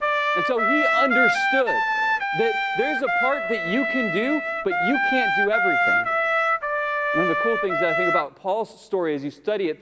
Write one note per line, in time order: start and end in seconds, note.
0.00 0.55 D5
0.57 1.09 E5
1.09 1.34 F5
1.34 1.62 G5
1.66 2.19 A5
2.19 3.02 G5
3.06 3.30 F5
3.30 4.68 E5
4.69 4.93 F5
4.93 5.48 G5
5.52 6.04 F5
6.04 6.59 E5
6.61 7.68 D5
7.68 8.23 E5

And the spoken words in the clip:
And so he understood that there's a part that you can do, but you can't do everything. One of the cool things that I think about Paul's story as you study it